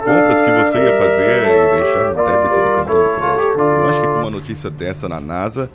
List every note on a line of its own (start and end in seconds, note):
0.00 0.75 D4
0.00 0.71 A4
0.00 0.72 F5
0.06 1.46 D5
0.72 1.45 G3
0.72 1.43 A#4
0.72 2.13 E5
1.43 2.14 A3
1.43 1.78 A4
1.43 2.16 C#5
1.79 2.15 G4
2.14 2.50 A#3
2.14 2.86 F4
2.14 2.50 D5
2.14 2.87 D5
2.50 2.85 G3
2.50 2.85 A#4
2.86 3.54 A3
2.86 3.20 E4
2.86 4.28 A4
2.86 3.58 C#5
3.20 3.37 F4
3.37 3.55 G4
3.54 4.24 D3
3.54 4.28 F4
3.54 4.29 D5